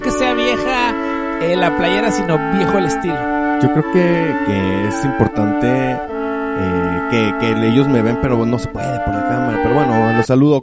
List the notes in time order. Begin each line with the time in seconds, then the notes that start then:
0.00 D4 F#4 A4 D5
0.74 C#4 E4 E5
1.52 B3 D4 F#5
2.28 A3 C#4 G5
3.04 D4 F#5
3.78 C#4 E4 A5
4.17 D4
4.55 E4
4.92 G5
5.31 D4 F#5
6.07 A3 C#4 E5
8.72 D4 F5
9.11 C4
9.49 A#3 G4 G5
9.89 A3 A4